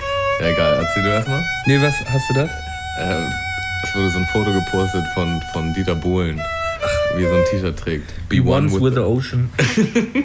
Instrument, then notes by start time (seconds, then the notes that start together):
violin
0.00 C#5
0.43 D5
0.81 E5
1.25 F#5
1.64 G#5
2.05 A5
2.44 F#5
6.37 E5
6.79 D5
7.21 C5